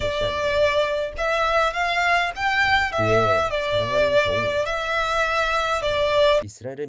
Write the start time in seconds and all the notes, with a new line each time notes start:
0.00 D5
1.17 E5
1.73 F5
2.35 G5
2.92 E5
3.50 D5
4.65 E5
5.82 D5